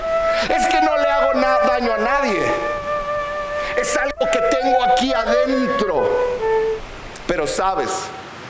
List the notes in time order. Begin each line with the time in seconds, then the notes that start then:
0.00 E5
0.46 F#5
0.90 E5
1.34 D5
1.82 C#5
2.25 D5
4.16 E5
4.58 F#5
5.07 E5
5.26 D5
5.49 C#5
5.95 B4
6.38 A4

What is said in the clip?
Es que no le hago daño a nadie. Es algo que tengo aquí adentro. Pero sabes,